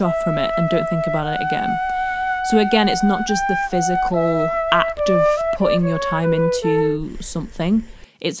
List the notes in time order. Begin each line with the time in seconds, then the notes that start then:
0.00 E5
1.21 F#5
3.27 G5
3.69 F#5
4.12 E5
4.96 D5
5.36 E5
5.60 D5
5.81 C#5
6.21 B4
6.61 A4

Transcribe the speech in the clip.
off from it and don't think about it again. So, again, it's not just the physical act of putting your time into something, it's